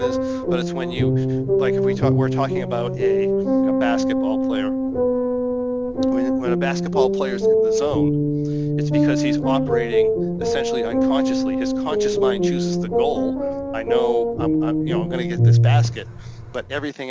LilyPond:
\new Staff \with { instrumentName = "tuba" } { \time 4/4 \tempo 4 = 121 c'4 f4 c4 g4 | c4 fis4 g4 c'4~ | c'2 b2 | c'4 f4 g4 a4 |
d2 d'4 c'8 ais8 | a8 f8 ais4 c'2 | gis8 g8 f4 ais8 c'8 cis'4 | ais4 dis4 f4 ais,4 | }